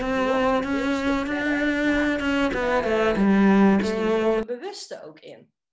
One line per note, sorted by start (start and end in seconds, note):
0.00 0.63 C4
0.63 1.26 C#4
1.26 2.19 D4
2.19 2.51 C#4
2.53 2.83 B3
2.83 3.15 A3
3.16 3.79 G3
3.82 4.43 A3